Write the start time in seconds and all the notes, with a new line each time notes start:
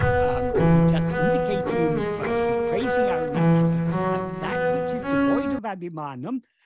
0.00 B3
0.58 E3
1.10 B3
1.69 A#3
1.95 G#3
2.25 A#3
2.81 B3
3.35 E3
3.91 F#3
4.48 B3
5.03 C#4